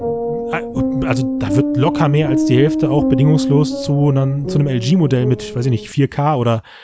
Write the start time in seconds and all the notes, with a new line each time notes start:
0.00 A#3
0.74 C4
1.46 D4
2.24 D#4
2.97 C4
3.69 C#4
4.44 F#3
5.19 G#3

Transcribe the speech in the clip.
äh, also da wird locker mehr als die Hälfte auch bedingungslos zu einem, zu einem LG-Modell mit, weiß ich nicht, 4K oder